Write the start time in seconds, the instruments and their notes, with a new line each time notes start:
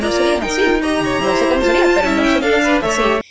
0.00 cello A#3, viola F4, violin D5 A#5
0.39 viola D#4, cello D#4, violin A#4 G5
0.60 viola F4
0.81 viola G4, violin D#5 A#5
1.04 violin C#5
1.20 cello E4, violin C5
1.60 viola F4, cello F4, violin A5
2.03 cello C#4, viola E4, violin E5
2.23 violin G5
2.40 viola D4, cello D4, violin A4 F5
2.63 violin B4
2.81 cello A3, viola A4, violin C#5 E5
3.00 viola G4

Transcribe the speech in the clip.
No serías así. No sé cómo serías, pero no serías así.